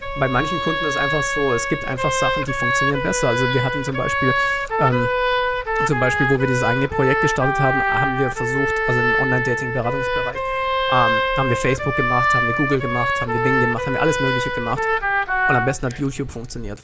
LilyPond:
\new Staff \with { instrumentName = "oboe" } { \time 4/4 \tempo 4 = 122 cis''1 | c''4 cis''4 b'2 | cis''4. a'8 b'4. a'8 | gis'4 b'4 a'4 g'4~ |
g'4 a'2. | b'4 c''2. | d''2 cis''4 a'4 | b'2 a'8 g'8 fis'4 | }